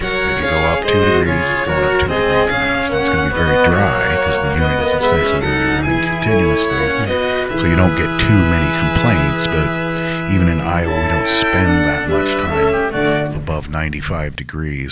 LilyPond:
<<
  \new Staff \with { instrumentName = "violin" } { \time 4/4 \tempo 4 = 144 fis''4 f''4 dis''4 cis''4~ | cis''4 dis''4 f''4 fis''4 | dis''4 cis''2 dis''4 | e''4 fis''4 gis''2 |
fis''4 dis''4 e''2~ | e''1~ | e''2 a''4 g''4 | fis''4 e''2 d''4 | }
  \new Staff \with { instrumentName = "oboe" } { \time 4/4 cis''2 c''4 gis'4 | ais'4 gis'2 fis'4~ | fis'1 | b'4 a'4 gis'4 cis''4~ |
cis''4 b'2.~ | b'1~ | b'2 a'2~ | a'4 b'4 a'8 g'8 fis'4 | }
  \new Staff \with { instrumentName = "cello" } { \time 4/4 ais'4 gis'4. fis'8 f'4 | fis'4 c'4 cis'2 | b4 ais2 b4~ | b8 cis'8 dis'4 e'2~ |
e'8 cis'8 fis'4 gis'2~ | gis'1~ | gis'2 e'2 | d'2 cis'4 a4 | }
  \new Staff \with { instrumentName = "tuba" } { \time 4/4 fis4 cis'4 gis4 cis4 | fis4 gis4 cis'4 ais4 | b4 fis2 b8 ais8 | gis4 fis4 e4 a4~ |
a16 ais8. b4 e2~ | e1~ | e2 cis'2 | d'4 g4 a4 d4 | }
>>